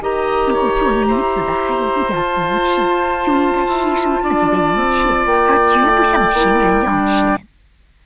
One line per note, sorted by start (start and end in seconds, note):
0.00 1.05 D#3
0.00 2.10 G4
0.00 0.52 D#5
0.00 2.13 A#5
0.52 1.05 C#5
1.07 2.11 E4
1.07 4.23 C5
2.10 6.31 F4
2.10 3.67 F4
2.10 5.26 A5
3.67 4.20 E4
4.22 4.75 D4
4.22 7.37 D5
4.75 5.25 C4
5.25 5.78 A#3
5.25 7.37 G5
5.80 6.32 A3
6.32 6.84 A#3
6.32 6.85 E4
6.84 7.37 G3
6.84 7.37 D4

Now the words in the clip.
如果做女子的还有一点骨气，就应该牺牲自己的一切，而绝不向情人要钱，